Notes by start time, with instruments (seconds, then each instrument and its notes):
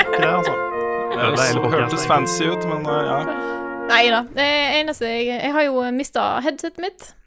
0.00 tuba A3, trombone F4, horn C5, trumpet F5
0.70 tuba A#3, horn A#4, trumpet D#5
1.10 trumpet C#5
1.42 tuba D#3, trombone F#4, trumpet C5
2.13 tuba F3, trombone F4, horn A4
2.47 trombone D#4
2.82 tuba A#3, trombone C#4, horn F4, trumpet A#4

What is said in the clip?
Ikke det, altså. Det det hørtes fancy ut, men ja. Nei da. Det eneste jeg Jeg har jo mista headsetet mitt.